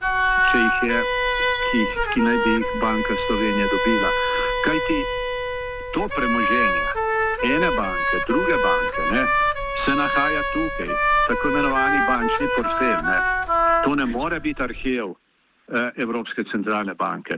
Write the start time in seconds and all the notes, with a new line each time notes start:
0.01 F#4
0.87 B4
1.95 A#4
2.06 G#4
2.17 A#4
2.60 B4
6.10 C#5
6.95 A4
7.38 B4
7.82 C#5
8.28 B4
8.92 C#5
9.13 D5
9.54 C#5
10.87 D5
11.30 B4
11.73 G4
12.20 A4
12.39 B4
12.61 E4
13.02 F#4
13.47 E4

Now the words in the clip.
če jih je, ki, ki naj bi jih Banka Slovenije dobila. Kaj ti to premoženje ene banke, druge banke, ne, se nahaja tukaj, tako imenovani bančni portfelj. Ne. To ne more biti arhiv eh, Evropske centralne banke.